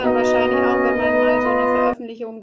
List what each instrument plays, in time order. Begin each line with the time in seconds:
0.00 tuba B3, trombone D#4, horn F#4, trumpet D#5
0.50 trombone C#4
0.96 trombone D#4, horn B4
1.44 trombone F4